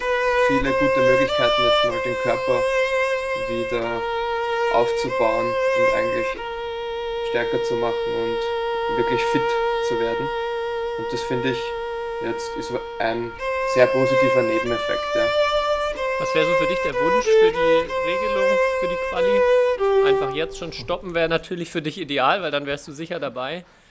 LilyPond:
\new Staff \with { instrumentName = "violin" } { \time 4/4 \tempo 4 = 94 b'4 c''4 d''4 c''4~ | c''2 ais'2 | c''2 ais'2~ | ais'1~ |
ais'1~ | ais'4 c''2 d''4~ | d''4 c''4. b'8 a'8 b'8 | c''2 b'4 g'4 | }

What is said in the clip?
viele gute Möglichkeiten, jetzt mal den Körper wieder aufzubauen und eigentlich stärker zu machen und wirklich fit zu werden. Und das finde ich jetzt ist ein sehr positiver Nebeneffekt. Ja. Was wäre so für dich der Wunsch für die Regelung, für die Quali? Einfach jetzt schon stoppen wäre natürlich für dich ideal, weil dann wärst du sicher dabei.